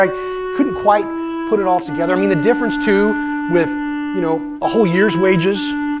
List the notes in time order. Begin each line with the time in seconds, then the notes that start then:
0.00 F#4
0.92 E4
1.85 D4
4.61 E4
5.53 D4